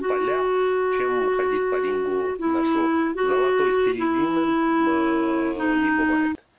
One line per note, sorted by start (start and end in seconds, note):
0.00 2.37 F#4
2.38 3.14 E4
3.14 3.93 F#4
3.97 5.55 E4
5.56 6.34 D#4